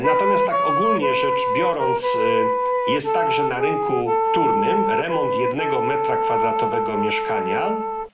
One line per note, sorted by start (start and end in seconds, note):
0.02 0.49 B4
0.49 0.99 C#5
0.99 1.75 B4
1.77 2.00 A#4
2.00 3.01 B4
3.02 3.52 A4
3.55 4.03 G#4
4.03 5.04 A4
5.06 5.55 B4
5.55 8.07 A4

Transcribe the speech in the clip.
natomiast tak ogólnie rzecz biorąc, e, jest tak, że na rynku turnym remont jednego metra kwadratowego mieszkania